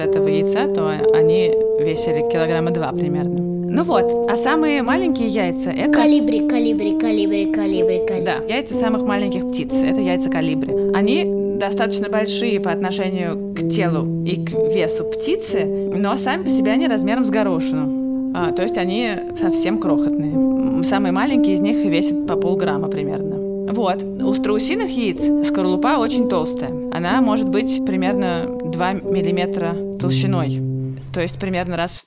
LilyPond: \new Staff \with { instrumentName = "tuba" } { \time 4/4 \tempo 4 = 62 g4 a4 ais4 f4 | ais4 c'4 d'4 dis'4 | a4 b4 c'4 g4~ | g2 e4 a4 |
g4 c'2 f'4 | e'8 d'8 c'4 d'4 g4~ | g4 c'4 d'4 b4 | c'4 b4 g4 c4 | }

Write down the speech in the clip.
этого яйца, то они весили килограмма два примерно. Ну вот, а самые маленькие яйца это... Калибри, калибри, калибри, калибри, калибри. Да, яйца самых маленьких птиц. Это яйца калибри. Они достаточно большие по отношению к телу и к весу птицы, но сами по себе они размером с горошину. А, то есть они совсем крохотные. Самые маленькие из них весят по полграмма примерно. Вот. У страусиных яиц скорлупа очень толстая. Она может быть примерно 2 миллиметра толщиной. То есть примерно раз в